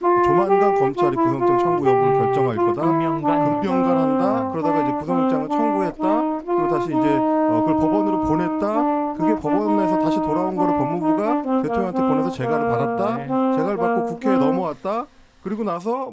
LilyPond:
\new Staff \with { instrumentName = "saxophone" } { \time 4/4 \tempo 4 = 131 f'4 g'4 f'8 e'8 f'4 | g'4. f'8 e'4 d'4 | c'2 d'4 c'4 | d'4 dis'4 f'4 dis'4~ |
dis'2. d'4 | dis'8 d'8 dis'2 d'4 | dis'8 d'8 c'8 ais8 c'4 ais4~ | ais4 c'4 ais4 c'4 | }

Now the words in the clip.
뭐 조만간 검찰이 구속영장 청구 여부를 음, 결정할 거다. 금명간 금명간 한다. 음. 그러다가 이제 구속영장을 청구했다. 그리고 다시 이제 어 그걸 법원으로 보냈다. 그게 법원에서 다시 돌아온 거를 법무부가 대통령한테 보내서 재가를 받았다. 네. 재가를 받고 국회에 넘어왔다. 그리고 나서